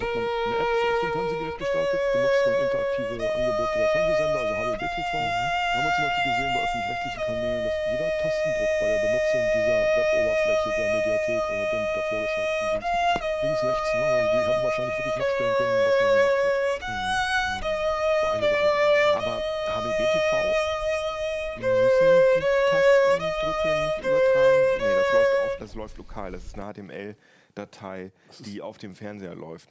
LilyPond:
\new Staff \with { instrumentName = "violin" } { \time 4/4 \tempo 4 = 75 ais'2 cis''2 | dis''2 f''2~ | f''4 dis''2.~ | dis''1 |
f''8 dis''2~ dis''8 cis''4~ | cis''4 fis''4 dis''4 d''4 | dis''2. c''4 | cis''4 dis''4 c''4 cis''4 | }